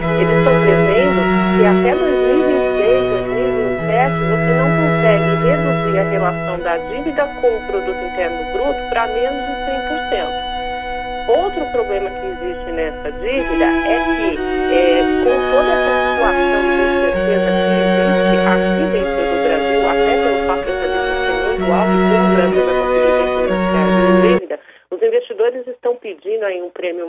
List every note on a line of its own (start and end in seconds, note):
0.00 0.94 E3
0.00 0.95 G#4
0.00 0.95 B4
0.00 1.88 E5
0.95 1.89 F#3
0.95 3.76 F#4
0.95 1.88 A#4
1.88 2.83 B3
1.88 15.24 B4
1.88 3.29 D#5
2.85 3.78 B2
3.29 6.57 E5
3.77 6.58 E3
3.77 6.58 G#4
6.58 13.38 B3
6.58 13.36 D#4
6.58 13.37 F#5
13.36 14.30 E4
13.36 14.33 E4
13.36 14.30 G#5
14.34 15.27 D#4
14.34 16.20 F#4
14.34 15.27 F#5
15.26 16.16 B3
15.26 16.19 D#5
15.26 17.14 G#5
16.16 17.10 C#4
16.16 17.12 F4
16.16 21.58 C#5
17.12 18.99 F#3
17.12 19.00 A#4
17.12 19.02 F#5
18.99 20.63 C#4
18.99 20.64 G#4
18.99 20.65 F5
20.63 21.57 A#3
20.63 23.93 F#4
20.63 21.58 F#5
21.57 22.51 F#3
21.57 22.54 A#4
21.57 22.52 E5
22.52 23.48 B3
22.52 23.48 B4
22.52 23.46 D#5
23.46 24.39 F#3
23.46 24.39 A#4
23.46 24.39 C#5
23.94 24.39 F4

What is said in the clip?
eles estão prevendo que até 2026, 2027, você não consegue reduzir a relação da dívida com o produto interno bruto para menos de 100%. Outro problema que existe nessa dívida é que, é, com toda essa situação de incerteza que existe aqui dentro do Brasil, até pelo fato dessa dívida ser muito alta e como o Brasil vai conseguir refinanciar essa dívida, os investidores estão pedindo aí um prêmio